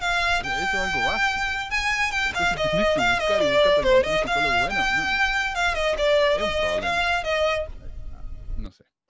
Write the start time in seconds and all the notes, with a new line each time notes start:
0.00 F5
0.43 G5
1.70 G#5
2.11 G5
2.34 F5
2.56 D#5
2.98 F5
3.19 D#5
3.40 D5
3.83 C5
4.03 D#5
4.26 F5
4.69 G5
5.55 F5
5.74 D#5
5.97 D5
6.38 D#5
6.82 F5
7.23 D#5